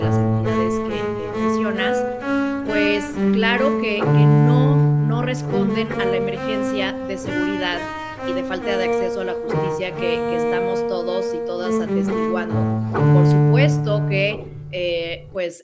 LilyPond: \new Staff \with { instrumentName = "double bass" } { \time 4/4 \tempo 4 = 134 a,4 a4 gis4 a4 | b4 cis'4 d'4 g4 | a4 d2.~ | d16 g8 a8 ais4 c'4.~ c'16~ |
c'16 d'4 dis'4 c'4 ais8.~ | ais4~ ais16 dis4 ais4.~ ais16~ | ais2 a8 g8 a4 | a,4 d2. | }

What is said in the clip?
las entidades que, mencionas, pues claro que, no, no responden a la emergencia de seguridad y de falta de acceso a la justicia que, estamos todos y todas atestiguando. Por supuesto que eh, pues